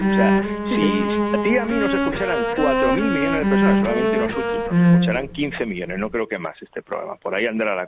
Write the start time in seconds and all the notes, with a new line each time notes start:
0.00 G3
0.42 G#3
1.69 C#4
2.15 A#3
2.56 C4
2.98 C#4
3.41 G3
3.86 A3
4.30 A#3
4.70 F3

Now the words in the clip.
O sea, si, a ti y a mí nos escucharan 4.000 millones de personas, solamente nos, nos escucharán 15 millones, no creo que más este programa, por ahí andará la